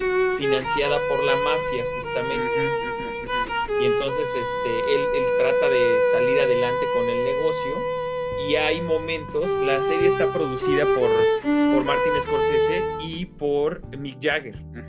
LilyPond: \new Staff \with { instrumentName = "violin" } { \time 4/4 \tempo 4 = 147 fis'4 gis'8 ais'8 b'2~ | b'4 ais'2. | b'8 ais'8 gis'4 b'2~ | b'1~ |
b'1~ | b'2. g'4~ | g'2 fis'8 g'8 a'4 | d'4 b'4 a'2 | }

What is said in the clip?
financiada por la mafia justamente. Y entonces este, él, trata de salir adelante con el negocio y hay momentos, la serie está producida por, por Martin Scorsese y por Mick Jagger.